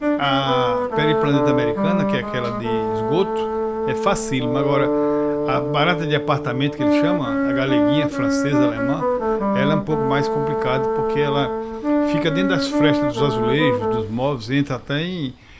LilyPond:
\new Staff \with { instrumentName = "bassoon" } { \time 4/4 \tempo 4 = 137 d'8 cis'8 b4 a4 d4 | g4 gis4 a2~ | a2 d2~ | d2.~ d8 d'8~ |
d'8 cis'4 d'4 cis'4 d'8 | cis'8 b8 a8 g4 a4.~ | a2. d'4 | cis'4 d'4 a4 b8 a8 | }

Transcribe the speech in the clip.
A periplaneta americana, que é aquela de esgoto, é facílimo. Agora, a barata de apartamento que ele chama, a galeguinha francesa, alemã, ela é um pouco mais complicada porque ela fica dentro das frestas dos azulejos, dos móveis, entra até em